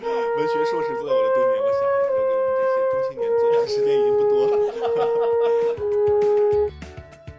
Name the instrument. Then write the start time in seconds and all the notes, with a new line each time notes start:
horn
0.02 A#4
1.07 C5
1.57 C#5
2.08 C5
3.16 A#4
3.66 G#4
4.72 A#4
5.77 G#4